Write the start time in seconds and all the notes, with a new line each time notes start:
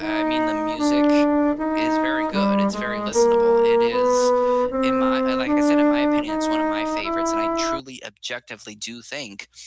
0.00 D#4
0.78 D4
1.57 D#4
2.32 G3
2.71 G#3
3.13 A#3
3.91 B3
4.70 C4
5.45 D4
6.26 D#4
7.03 E4